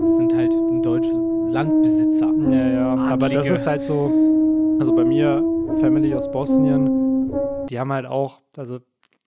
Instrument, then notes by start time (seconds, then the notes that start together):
tuba
0.00 E4
1.62 D#4
2.44 C4
3.25 C#4
4.04 D#4
4.85 E4
5.68 D#4
6.08 C#4
6.46 C4
7.32 C#4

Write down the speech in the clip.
Es sind halt deutsche Landbesitzer. Ja, ja. Aber das Adlige. ist halt so. Also bei mir, Family aus Bosnien, die haben halt auch, also